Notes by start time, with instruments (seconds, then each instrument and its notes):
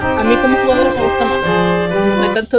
0.00 double bass C4, saxophone D#4, oboe G4, clarinet C5
0.22 double bass D4, saxophone F4
0.46 double bass D#4, saxophone G4
0.70 double bass D4, saxophone F4
0.97 double bass D#4, saxophone G4, oboe C5
1.19 double bass C4
1.42 double bass F3, saxophone G#4, clarinet D5
1.89 double bass G3, saxophone G4, oboe B4
2.12 saxophone F4